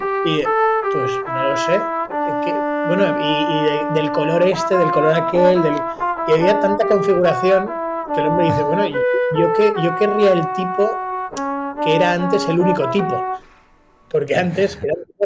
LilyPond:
\new Staff \with { instrumentName = "trombone" } { \time 4/4 \tempo 4 = 143 g'4 a'4 g'4 e'4~ | e'4 d'2.~ | d'2~ d'8. e'8 f'8.~ | f'16 e'8 d'8 e'4 f'8 e'8 d'8.~ |
d'16 g'4 fis'4 e'4 d'8.~ | d'4~ d'16 b'4 a'4 fis'8.~ | fis'2. cis'4 | d'4 cis'4 d'8 e'8 fis'4 | }